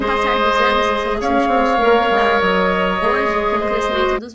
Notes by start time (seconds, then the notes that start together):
0.00 G#3 G#4 C5 D#5
1.20 C#4 C#5 F5
1.48 C4
1.78 A#3 A#4
2.10 G#3
2.40 F#3 D#5
3.00 G#3 G#4
3.60 C5
3.91 F#4